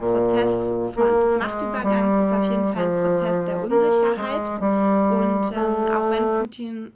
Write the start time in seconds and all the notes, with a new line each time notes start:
0.00 A#2
0.96 A#3
1.41 G#3
1.83 G3
2.74 F3
3.69 A#3
4.16 G#3
4.59 G3
5.54 A3